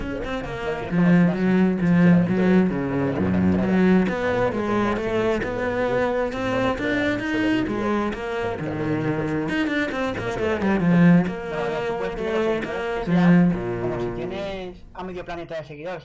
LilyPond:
\new Staff \with { instrumentName = "cello" } { \time 4/4 \tempo 4 = 133 cis'8 c'8 ais4 f4 fis4 | f4 fis4 cis4 fis,4 | fis4 b4 gis4 a4 | b2 c'4 d'4 |
dis'4 gis4 ais4 dis4~ | dis4 dis'8 d'8 c'8 ais8 a8 g8 | f4 ais2 a4 | ais4 f4 ais,2 | }